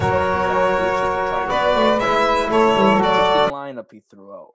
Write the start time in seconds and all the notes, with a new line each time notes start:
0.00 F#3 F#4 A#4 C#5
1.47 B3 B4 D5
1.75 A3
1.98 G#3 E4 E5
2.49 A3 A4 C#5
2.74 G3
2.98 F#3 F#4 D5